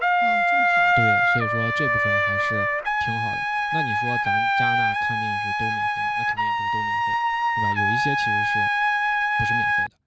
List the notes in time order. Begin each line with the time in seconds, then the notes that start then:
0.00 F5
1.40 D5
2.84 G#5
4.24 G5
4.93 G#5
6.37 A#5
7.75 G#5